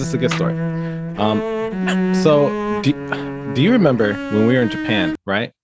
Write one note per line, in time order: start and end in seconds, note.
0.01 1.15 E3
1.16 1.71 A3
1.71 2.29 F#3
2.29 2.84 G#3
2.84 3.98 C#3
3.99 4.56 C#4
4.59 5.15 D#4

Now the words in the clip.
it's a good story. Um, so do, do you remember when we were in Japan, right?